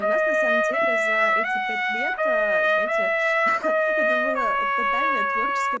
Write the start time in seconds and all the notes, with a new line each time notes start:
0.00 D#5
0.72 E5
1.44 F#5
2.17 D#5
2.87 E5
3.62 D#5
4.35 C#5